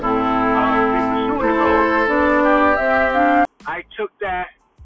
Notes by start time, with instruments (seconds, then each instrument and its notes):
0.00 bassoon A2, clarinet C4, oboe E4, flute A4
1.37 bassoon A3, clarinet E4, oboe A4, flute C5
2.07 bassoon B3, clarinet D4, flute D5
2.43 oboe G4
2.75 clarinet C4, bassoon C4, flute E5
3.13 clarinet D4, flute F5